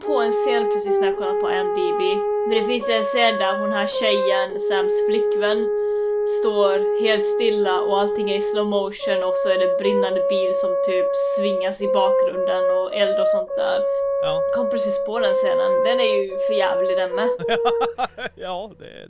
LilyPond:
\new Staff \with { instrumentName = "horn" } { \time 4/4 \tempo 4 = 107 gis'4. g'8 gis'2~ | gis'4 cis''2 c''4 | gis'1~ | gis'1 |
cis''4. b'8 cis''2~ | cis''4 c''4 cis''4 dis''4 | cis''2. c''4~ | c''4 cis''4. b'8 ais'4 | }